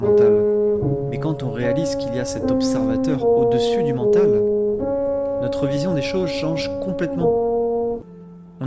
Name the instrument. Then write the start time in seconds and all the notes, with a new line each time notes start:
tuba
0.01 G#3
0.81 C#3
1.61 C#4
2.42 C4
3.20 A#3
3.98 G#3
4.79 C#4
7.20 A#3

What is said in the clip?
mental, mais quand on réalise qu'il y a cet observateur au-dessus du mental, notre vision des choses change complètement. On